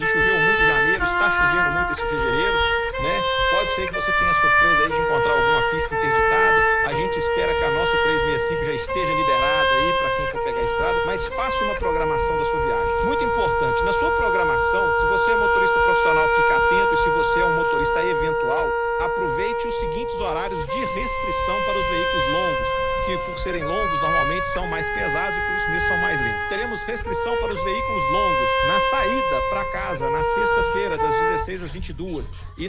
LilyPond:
\new Staff \with { instrumentName = "oboe" } { \time 4/4 \tempo 4 = 61 a'4 f'4 ais'4 c''4 | d''4 ais'4 a'4 ais'4~ | ais'4 c''4. ais'4 c''8 | ais'1~ |
ais'1~ | ais'4 c''2. | cis''4 gis'2~ gis'8 ais'8 | c''2~ c''8 ais'4 a'8 | }